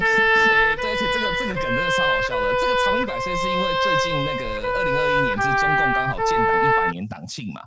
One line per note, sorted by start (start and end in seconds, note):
0.00 0.77 A4
0.77 1.53 B4
1.55 2.30 C5
2.30 3.07 B4
3.07 4.60 C5
4.62 5.36 B4
5.36 6.13 G4
6.17 6.93 A4